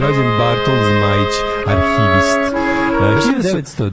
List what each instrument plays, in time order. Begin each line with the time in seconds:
0.00 bassoon G#3, clarinet G#4, oboe C5, flute D#5
1.64 bassoon C#4, oboe C#5, flute E5
2.51 clarinet E4, oboe G#4, flute C#5
2.92 oboe A#4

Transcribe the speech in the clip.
rođen Bartol Zmajić, arhivist. E, da su- 1912.